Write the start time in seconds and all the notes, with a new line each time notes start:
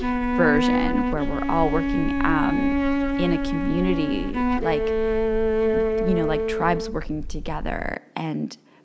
0.00 B3
1.18 C#4
4.33 B3
4.62 A3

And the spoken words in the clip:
version where we're all working um, in a community like you know like tribes working together and